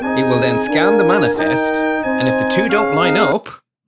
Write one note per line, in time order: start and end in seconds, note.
0.00 0.67 C4
0.00 0.68 D#4
0.00 0.68 G#4
0.00 1.35 G#5
0.67 1.35 A#3
0.67 1.33 D4
0.67 2.01 A#4
1.36 2.67 D#4
1.36 2.03 D#4
1.36 2.03 G5
2.03 2.71 C4
2.03 2.69 C5
2.03 2.69 G#5
2.67 3.00 C#4
2.67 3.01 C#4
2.67 3.32 G#4
2.67 3.32 F5
3.01 3.32 C4
3.01 3.32 D#4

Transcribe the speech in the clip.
It will then scan the manifest. And if the two don't line up,